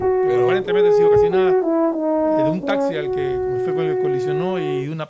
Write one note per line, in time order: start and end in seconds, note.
0.00 0.64 F#4
0.65 1.30 G#4
1.30 1.62 F#4
1.62 1.92 E4
1.92 2.58 D#4
2.61 2.92 C#4
2.92 4.88 F#4